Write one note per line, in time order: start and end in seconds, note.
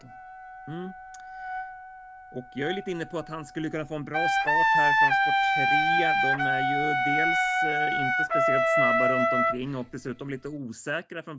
0.00 4.13 F#5
4.13 4.45 G5
4.46 5.09 A5
5.09 6.37 G5
6.38 8.29 F#5
8.30 9.57 E5